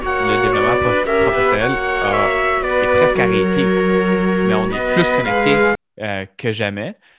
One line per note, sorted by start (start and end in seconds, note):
0.00 0.55 A#3
0.00 1.04 F#4
0.00 0.79 C#5
0.00 0.52 F#5
0.52 0.83 B3
0.52 1.04 D5
0.80 1.06 D4
0.80 1.06 B4
1.06 1.32 C#4
1.06 1.58 G4
1.06 1.32 A#4
1.06 1.58 E5
1.32 1.58 B3
1.32 1.58 B4
1.58 2.61 A#3
1.58 5.26 F#4
1.58 2.62 C#5
1.58 2.12 F#5
2.12 2.63 E5
2.61 3.13 B3
2.61 3.14 B4
2.61 3.15 D5
3.14 4.70 F#3
3.14 4.69 A#4
3.14 4.71 C#5
4.69 5.24 B3
4.69 5.74 B4
4.69 5.23 D#5
5.24 5.75 G#3
5.24 5.75 G#4
5.24 5.75 F5